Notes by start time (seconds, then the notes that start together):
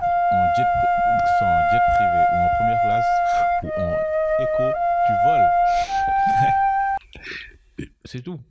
0.00 F5
3.63 D#5
4.74 F5
5.86 G5